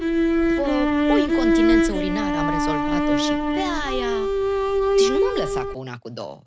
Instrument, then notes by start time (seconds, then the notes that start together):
viola
0.00 E4
0.65 D4
1.28 E4
1.92 D4
3.85 G4